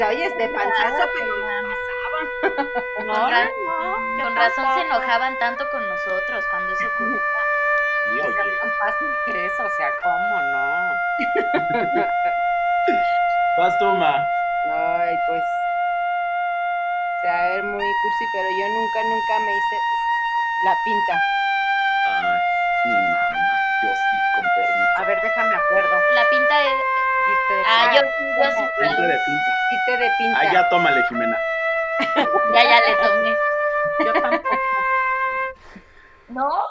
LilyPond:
\new Staff \with { instrumentName = "trumpet" } { \time 4/4 \tempo 4 = 54 b'2. c''4~ | c''4 d''2.~ | d''4 f''2.~ | f''1 |
ais''2. g''4 | f''4 g''4 f''8 e''8 d''4 | c''4 e''4 fis''4 g''8 f''8 | e''4 d''2 c''4 | }